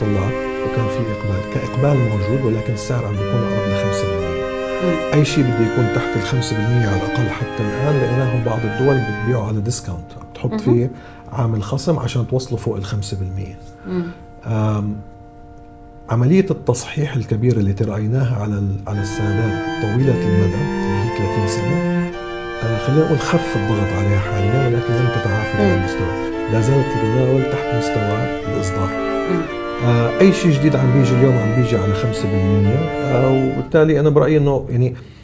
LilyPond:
<<
  \new Staff \with { instrumentName = "violin" } { \time 4/4 \tempo 4 = 57 c''2. d''4 | dis''4 f''4 g''4 gis''4 | g''4 f''2.~ | f''1~ |
f''2 g''4 a''4~ | a''4 g''2 f''8 g''8~ | g''4 a''4 f''4 e''4 | d''4 e''2 f''4 | }
  \new Staff \with { instrumentName = "violin" } { \time 4/4 g'4 c''2 b'4 | c''4 ais'2 gis'4 | ais'1~ | ais'1~ |
ais'2. a'8 ais'8 | c''4 d''4 c''4. d''8 | c''8 ais'8 a'2~ a'8 g'8 | f'4 ais'4 a'2 | }
  \new Staff \with { instrumentName = "viola" } { \time 4/4 dis'2. g'4~ | g'4 f'4 dis'8 d'8 dis'4~ | dis'4 d'2.~ | d'1~ |
d'2 e'4 f'4~ | f'2 e'4 f'4 | e'2 d'4 cis'4 | d'2~ d'8 cis'8 d'4 | }
  \new Staff \with { instrumentName = "cello" } { \time 4/4 c'4 gis2 g4 | c'4 d'4 dis'4 c'4 | ais8 gis8 ais2.~ | ais1~ |
ais2 dis4 f8 g8 | a8 f8 ais2 a8 ais8 | c'4 cis'4 d'4 a4 | ais8 a8 g4 a4 d4 | }
>>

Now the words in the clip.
طلعت. وكان في إقبال كإقبال موجود ولكن السعر عم بيكون أقرب ل 5% مم. أي شيء بده يكون تحت ال 5% على الأقل حتى الآن لقيناهم بعض الدول بتبيعوا على ديسكاونت بتحط. فيه عامل خصم عشان توصلوا فوق ال 5% مم. عملية التصحيح الكبيرة اللي ترأيناها على على السندات طويلة المدى اللي هي 30 سنة آه، خلينا نقول خف الضغط عليها حاليا ولكن لم تتعافى إلى. المستوى لا زالت تتداول تحت مستوى الإصدار أي شيء جديد عم بيجي اليوم عم بيجي على 5% آه، وبالتالي أنا برأيي إنه يعني